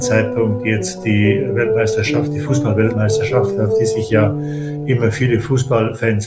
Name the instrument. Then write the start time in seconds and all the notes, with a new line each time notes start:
tuba
0.00 B3
0.76 F#3
1.22 G3
1.63 A3
2.05 D3
2.46 D4
2.63 C#4
2.84 B3
3.06 A3
3.29 G3
3.67 A3
4.10 D3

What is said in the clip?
Zeitpunkt jetzt die Weltmeisterschaft, die Fußballweltmeisterschaft, auf die sich ja immer viele Fußballfans